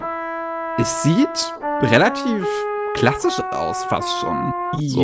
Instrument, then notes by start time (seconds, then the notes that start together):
trombone
0.00 E4
1.61 D4
2.02 C#4
2.40 G#4
3.23 F#4
3.99 F4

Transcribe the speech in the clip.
es sieht relativ klassisch aus, fast schon. So.